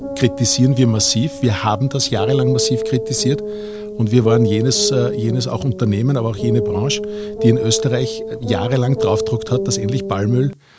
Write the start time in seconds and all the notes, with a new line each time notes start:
0.00 C#4
2.15 A3
3.16 G#3
4.22 A3
4.74 G#3
5.25 F#3
6.37 G#3
7.36 A3
8.45 B3
8.95 A3
9.48 G3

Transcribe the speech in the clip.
kritisieren wir massiv. Wir haben das jahrelang massiv kritisiert. Und wir waren jenes, äh, jenes auch Unternehmen, aber auch jene Branche, die in Österreich jahrelang draufgedruckt hat, dass endlich Palmöl